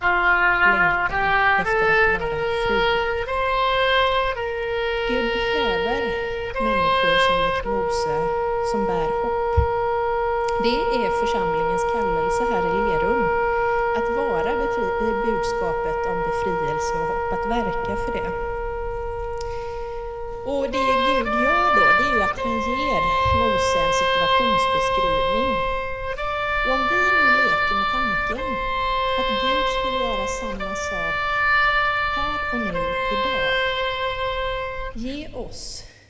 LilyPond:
\new Staff \with { instrumentName = "oboe" } { \time 4/4 \tempo 4 = 55 f'4 g'8 a'8 ais'4 c''4 | ais'2 c''4 ais'4~ | ais'1~ | ais'1~ |
ais'2. c''8 d''8~ | d''8 c''2.~ c''8 | d''2 c''2 | d''2 c''2 | }